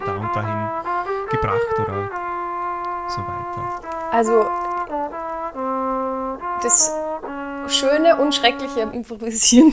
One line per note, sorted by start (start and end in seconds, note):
0.00 0.20 G4
0.22 0.43 F4
0.43 0.85 E4
0.85 1.05 F4
1.05 1.26 G4
1.27 1.48 A4
1.49 1.68 A#4
1.68 1.89 A4
1.91 2.11 G4
2.11 3.82 F4
3.82 4.25 E4
4.25 4.89 F4
4.89 5.10 D4
5.11 5.53 E4
5.54 6.39 C4
6.39 6.78 F4
6.78 7.21 D#4
7.26 8.95 C#4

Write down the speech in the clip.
da und dahin gebracht oder so weiter. Also, das Schöne und Schreckliche am Improvisieren